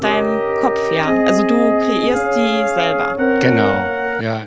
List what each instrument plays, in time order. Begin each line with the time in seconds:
0.00 tuba C#4, trombone G4, horn A#4, trumpet D#5
1.02 tuba C4, trombone G#4, horn D#5
2.12 tuba C#4, horn C#5, trumpet F5
3.17 tuba C4, trombone A#4, trumpet F#5
3.70 tuba A#3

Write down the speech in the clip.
deinem Kopf, ja. Also du kreierst die selber. Genau, ja,